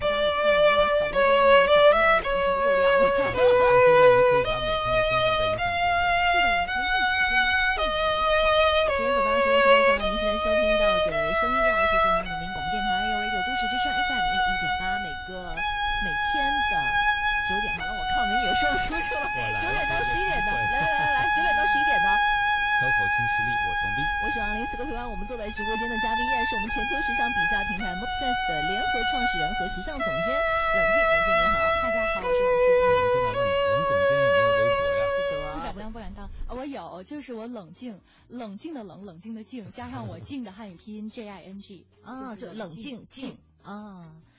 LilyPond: \new Staff \with { instrumentName = "violin" } { \time 4/4 \tempo 4 = 54 d''4 cis''8 d''16 e''16 cis''4 b'4 | dis''4 f''4 fis''4 dis''4 | cis''4 dis''4 e''4 fis''4~ | fis''2 gis''2 |
fis''4 gis''2.~ | gis''2. a''4 | gis''4 fis''2 e''4~ | e''4 b'4 cis''2 | }